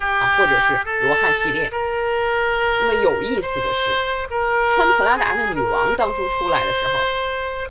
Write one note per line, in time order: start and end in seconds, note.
0.00 0.85 G4
0.85 1.71 A4
1.71 3.42 A#4
3.42 4.27 C5
4.30 5.15 A#4
5.15 5.55 G#4
5.55 5.98 A#4
5.99 7.69 C5